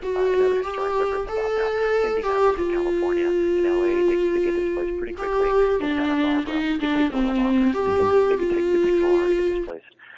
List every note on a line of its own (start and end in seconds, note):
0.02 0.63 F#4
0.63 1.27 G4
1.28 2.23 A4
2.23 2.55 G4
2.57 5.15 F4
5.17 5.80 G4
5.80 6.44 D4
6.47 6.79 D#4
6.80 7.11 D4
7.11 7.73 C4
7.73 8.38 G4
8.38 9.67 F4